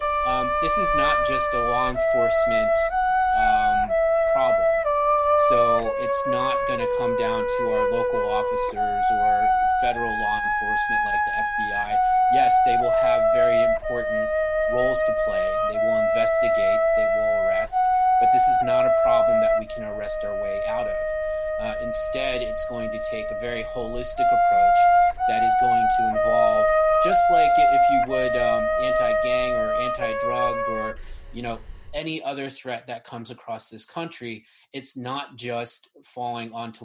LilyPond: \new Staff \with { instrumentName = "flute" } { \time 4/4 \tempo 4 = 62 d''2 e''4 fis''4 | e''4 d''4 cis''4 b'4~ | b'4 fis''4~ fis''16 gis''4.~ gis''16~ | gis''16 fis''4 e''4 dis''4.~ dis''16~ |
dis''16 e''2 fis''4 e''8.~ | e''16 dis''2.~ dis''8.~ | dis''4 f''4 fis''4 dis''4 | f''4 dis''2 cis''4 | }